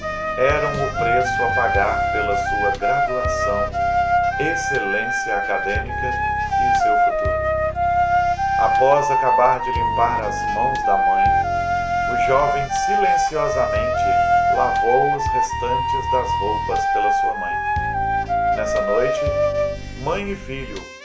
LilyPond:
\new Staff \with { instrumentName = "flute" } { \time 4/4 \tempo 4 = 97 dis''4. f''8 g''4 f''4 | g''8 f''8 dis''4 f''4 g''4~ | g''4. gis''4 g''8 f''8 dis''8~ | dis''8 f''4 g''4 a''4 ais''8~ |
ais''8 gis''4 g''4 f''4.~ | f''8 g''4 dis''4 f''4 g''8~ | g''8 a''8 ais''2 g''4 | gis''4 g''8 f''8 dis''4 d''4 | }